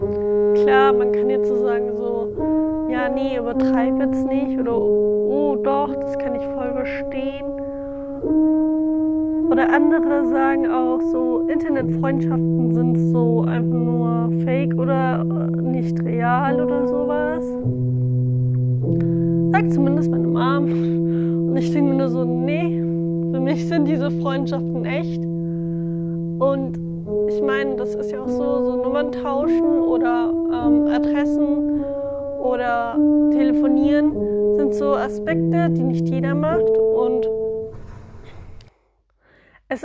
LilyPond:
\new Staff \with { instrumentName = "tuba" } { \time 4/4 \tempo 4 = 51 gis2 dis'8 cis'8 c'4 | gis4 cis'2 dis'4 | e'2 e2~ | e2 b4 b,4 |
e1~ | e2. gis4 | b4 e'4 d'4 cis'4 | d'4 gis4 e4 a4 | }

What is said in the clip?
klar, man kann jetzt so sagen, so, ja, nee, übertreib jetzt nicht oder oh doch, das kann ich voll verstehen. Oder andere sagen auch so, Internetfreundschaften sind so einfach nur fake oder nicht real oder sowas. Sagt zumindest meine Mom. Und ich denke mir nur so, nee, für mich sind diese Freundschaften echt. Und ich meine, das ist ja auch so, so Nummern tauschen oder ähm, Adressen oder telefonieren sind so Aspekte, die nicht jeder macht. Und es